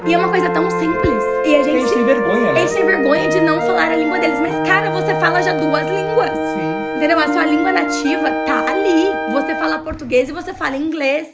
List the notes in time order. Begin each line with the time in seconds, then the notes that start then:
0.00 F3 F4 A4 C5
0.90 A3 C5
1.79 A#3 A#4 D5
2.24 G#3
2.69 G3 A#3 D#5
3.13 D#3 D#4
3.57 A#3 F5
4.03 D4
4.46 D#3 G5
4.52 D#4
6.30 D#4
7.18 D4 F4 F5
8.04 D#4 G5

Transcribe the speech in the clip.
E é uma coisa tão simples. E a Porque a gente, gente tem vergonha, a né? gente tem vergonha de não falar a língua deles. Mas, cara, você fala já duas línguas. Sim. Entendeu? A sua língua nativa tá ali. Você fala português e você fala inglês.